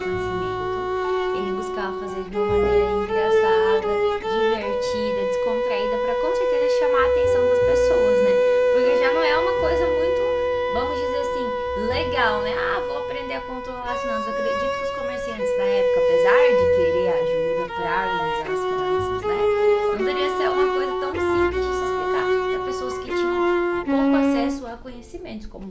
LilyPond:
\new Staff \with { instrumentName = "violin" } { \time 4/4 \tempo 4 = 78 fis'2. gis'4 | a'4 gis'8 a'8 b'2~ | b'1~ | b'1~ |
b'2 cis''2 | b'2. ais'4 | fis'4 gis'4 fis'4. f'8 | fis'2 f'4 cis'4 | }